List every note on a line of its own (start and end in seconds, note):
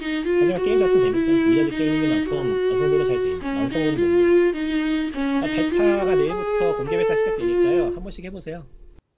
0.00 0.24 D#4
0.24 0.53 F4
0.57 1.12 F#4
1.12 1.70 E4
1.70 2.25 D#4
2.25 3.39 F#4
3.41 3.70 C#4
3.71 3.96 D#4
3.96 4.53 F4
4.53 5.10 D#4
5.14 5.43 C#4
5.43 5.71 D#4
5.71 5.98 F4
5.98 6.26 F#4
6.29 6.86 G#4
6.86 7.40 A4
7.40 7.97 F4